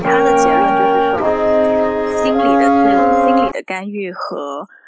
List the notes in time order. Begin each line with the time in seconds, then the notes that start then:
0.00 A#3 C#4 A#4 G5
1.18 C4 D#4 G#4 D#5
2.31 C#4 F5
2.95 C4